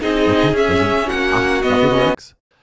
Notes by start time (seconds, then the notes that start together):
0.00 C4 D#4 G#4 D#5
0.52 C#4 E5
1.06 A#3 F#4 F#5
1.61 B3 D#5
1.91 C#4